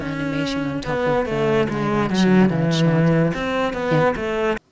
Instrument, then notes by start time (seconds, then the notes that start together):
cello
0.00 C#4
0.84 B3
1.25 A3
1.69 G#3
2.10 F#3
2.48 E3
3.33 C4
3.73 B3
4.16 A3